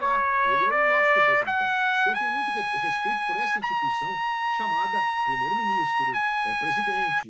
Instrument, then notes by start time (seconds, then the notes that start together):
trumpet
0.00 C#5
0.70 D5
1.46 F#5
2.14 G#5
3.61 A#5
6.13 G#5